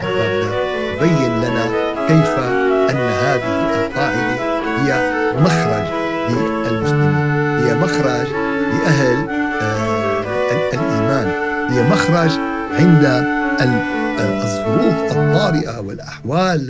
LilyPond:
<<
  \new Staff \with { instrumentName = "clarinet" } { \time 4/4 \tempo 4 = 123 cis''4 d''4 e''4 cis''8 dis''8 | e''4 fis''8 e''8 dis''4 e''4 | fis''4 e''8 fis''4. e''4~ | e''4 cis''4 fis''2~ |
fis''4 a''2 fis''4 | e''4 d''4 e''4 fis''4 | g''2 fis''2~ | fis''4 e''2 fis''4 | }
  \new Staff \with { instrumentName = "viola" } { \time 4/4 ais'4 b'2 a'4 | gis'4 fis'4 b'4. ais'8 | b'4. cis''8 b'8 a'8 gis'4 | b'4 a'2.~ |
a'2.~ a'8 d''8 | cis''4 b'4 a'2 | b'4 a'2. | b'2 a'2 | }
  \new Staff \with { instrumentName = "clarinet" } { \time 4/4 fis'2 e'2~ | e'8 dis'8 cis'4 fis'4 e'4 | dis'4 e'4 dis'4 b4 | e'2 d'2~ |
d'4 e'8 d'16 e'4~ e'16 d'8 a'8~ | a'8 g'8 fis'4 e'4 d'4~ | d'4 e'4 d'2~ | d'2 cis'4 a4 | }
  \new Staff \with { instrumentName = "double bass" } { \time 4/4 fis4 b8 a8 gis4 a8 b8 | cis'8 b8 ais4 b4 cis'4 | b8 a8 gis8 a8 b4 e4 | gis4 a4 d2 |
d'4 cis'2 d'4 | a4 b4 cis'4 d'4 | b4 cis'4 d'4. cis'8 | b8 a8 g4 a4 d4 | }
>>